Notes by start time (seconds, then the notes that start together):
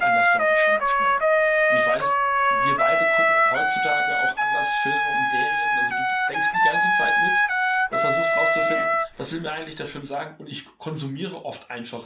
0.00 F5
0.39 D#5
0.80 C#5
1.20 D#5
2.00 C#5
2.78 E5
3.54 F#5
4.36 G#5
5.90 F#5
6.33 G#5
6.53 A5
6.72 G#5
7.48 F#5
7.92 E5